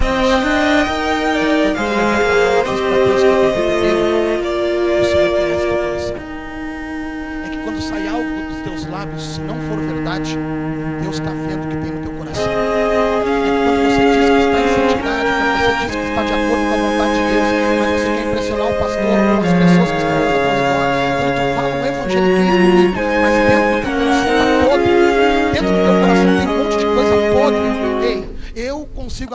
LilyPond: <<
  \new Staff \with { instrumentName = "violin" } { \time 4/4 \tempo 4 = 68 g''2 f''4 dis''4~ | dis''4 d''2 g''4~ | g''1~ | g''2 dis''4 f''4~ |
f''4 g''4 gis''2~ | gis''4 dis''4 f''2~ | f''4 ais''4 gis''4 fis''4 | f''4 dis''8 f''16 fis''16 dis''2 | }
  \new Staff \with { instrumentName = "violin" } { \time 4/4 dis''4. d''8 c''2~ | c''4 ais'2.~ | ais'1~ | ais'2 gis'2~ |
gis'4 ais'4 c''2~ | c''2 cis''2~ | cis''2 c''4 ais'4 | gis'4 ais'4 gis'4. fis'8 | }
  \new Staff \with { instrumentName = "viola" } { \time 4/4 c''4 ais'4 gis'4 g'4 | f'2. dis'4~ | dis'1~ | dis'2. cis'4~ |
cis'2 dis'2~ | dis'4 gis'2.~ | gis'4 fis'8 f'8 dis'4 cis'8 dis'8 | f'8 dis'8 cis'2 c'4 | }
  \new Staff \with { instrumentName = "cello" } { \time 4/4 c'8 d'8 dis'4 gis8 ais8 c'4 | a4 ais2 dis'4~ | dis'2 dis2~ | dis2 c'4 cis'4~ |
cis'8 c'8 ais4 gis2~ | gis4. g8 f8 dis8 cis4~ | cis4 fis4 gis4 ais8 c'8 | cis'4 fis4 gis2 | }
>>